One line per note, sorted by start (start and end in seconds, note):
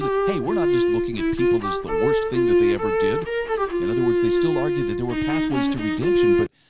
0.00 0.46 G4
0.48 1.17 F4
1.17 1.37 E4
1.37 1.60 F4
1.62 1.85 G4
1.87 2.33 A4
2.33 2.78 F4
2.78 3.24 A4
3.26 3.48 A#4
3.48 3.57 A4
3.57 3.69 G4
3.70 5.09 F4
5.10 5.51 D#4
5.51 5.74 C#4
5.78 6.01 D#4
6.02 6.46 F4